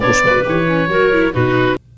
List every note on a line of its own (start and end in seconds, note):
0.00 0.44 B3
0.00 0.21 D4
0.00 0.23 C#5
0.00 0.43 D5
0.25 0.43 F#4
0.25 0.90 B4
0.43 0.87 E3
0.43 0.65 G4
0.43 1.34 C#5
0.67 0.89 C#4
0.87 1.31 F#3
0.87 1.12 F#4
0.87 1.32 A#4
1.12 1.33 E4
1.32 1.77 B2
1.32 1.77 D#4
1.32 1.77 F#4
1.32 1.77 B4